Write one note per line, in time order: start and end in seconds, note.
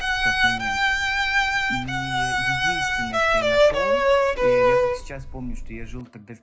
0.00 0.59 F#5
0.59 1.84 G5
1.88 3.12 F#5
3.12 3.41 E5
3.41 3.72 D5
3.73 4.35 C#5
4.36 4.99 B4